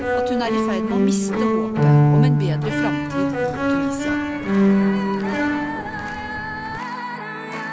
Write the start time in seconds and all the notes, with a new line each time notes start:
0.00 B3
0.45 A3
0.88 G3
1.35 A3
1.76 D3
2.68 D4
3.10 C#4
3.32 B3
3.55 C#4
3.99 D4
4.43 G3
5.31 D4